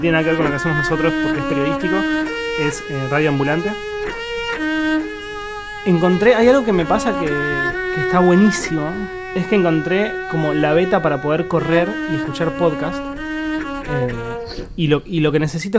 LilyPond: \new Staff \with { instrumentName = "cello" } { \time 4/4 \tempo 4 = 132 cis'8 dis'8 f'4 dis'4 cis'4 | dis'4 ais'4 gis'2~ | gis'4 ais'4 dis'4 gis'4~ | gis'2. cis'4 |
f'4 fis'4 f'4 fis'4~ | fis'1~ | fis'4. e'8 dis'4 cis'4~ | cis'4 dis'4 cis'8 b8 ais4 | }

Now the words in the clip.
tiene nada que ver con lo que hacemos nosotros porque es periodístico, es eh, Radio Ambulante. Encontré, hay algo que me pasa que está buenísimo, es que encontré como la beta para poder correr y escuchar podcast. Eh, y lo, y lo que necesito